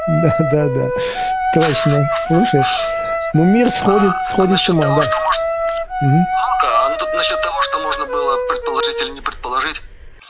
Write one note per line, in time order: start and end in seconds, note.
0.00 0.56 E5
0.57 1.13 B4
1.13 1.68 F#5
1.70 2.25 E5
2.25 2.77 F#5
2.77 3.32 E5
3.32 4.71 F#5
4.73 5.29 D#5
5.30 5.85 E5
5.87 6.69 F#5
6.69 6.95 E5
6.95 7.51 D#5
7.54 8.07 C#5
8.07 8.61 B4
8.61 9.16 A#4